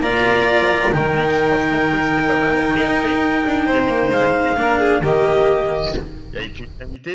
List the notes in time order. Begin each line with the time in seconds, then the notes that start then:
0.00 A#3 F4 D5 A#5
0.92 D#3 D#4 A#4 G5
2.76 D#4
3.46 D4
3.65 C4 C5
3.87 A#3
4.10 G#3 F5
4.56 A#3 D4 A#4
4.79 G#4
5.01 D#3 A#3 G4 D#5